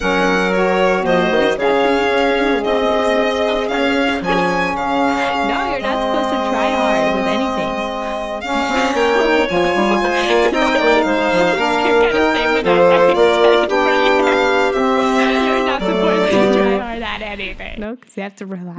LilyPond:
<<
  \new Staff \with { instrumentName = "violin" } { \time 4/4 \tempo 4 = 114 fis''4 cis''4 dis''4 f''4~ | f''4 dis''2 f''4 | gis''4 f''2 dis''4~ | dis''1 |
f''4 g''4 gis''2 | g''4 f''2 g''4 | c''4 d''4 g''4 f''4 | e''2 d''2 | }
  \new Staff \with { instrumentName = "clarinet" } { \time 4/4 ais'2 c''4 cis''4~ | cis''4 dis''2 cis''4 | gis'1~ | gis'1~ |
gis'4 cis''2 c''8 d''8 | dis''8 d''8 c''4 ais'2 | a'4 ais'4 g'2~ | g'2 a'4 g'4 | }
  \new Staff \with { instrumentName = "saxophone" } { \time 4/4 cis'4 fis'2 gis'4~ | gis'1 | cis'2. c'4~ | c'1 |
cis'4. dis'8 f'2 | dis'2 d'4 dis'4 | f'2 d'2 | c'2 a4 b4 | }
  \new Staff \with { instrumentName = "bassoon" } { \time 4/4 fis2 f8 dis8 cis4 | cis'4 c'2 cis'4 | f4 cis2 gis4~ | gis1 |
cis'8 c'8 ais4 f8 g8 gis8 ais8 | c'8 ais8 gis8 f8 ais4 dis4 | f4 ais4 b2 | c'2 fis4 g4 | }
>>